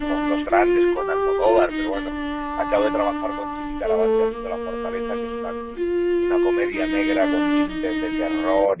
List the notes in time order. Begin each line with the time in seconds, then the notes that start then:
0.00 D4
0.50 F4
0.96 G4
1.45 F4
1.69 D#4
1.92 D4
3.84 A3
4.32 A#3
5.76 F4
6.73 D#4
7.20 D4
7.68 D#4